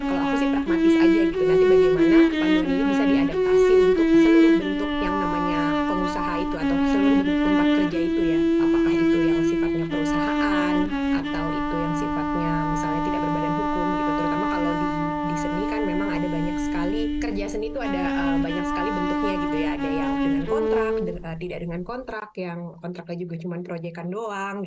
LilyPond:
\new Staff \with { instrumentName = "viola" } { \time 4/4 \tempo 4 = 91 cis'4 e'4 fis'4 e'8 dis'8 | cis'4 fis'4 e'4 d'4~ | d'2 cis'4 d'4 | e'2. d'4~ |
d'8 cis'8 d'2.~ | d'1~ | d'2. cis'4 | d'2 cis'4 a4 | }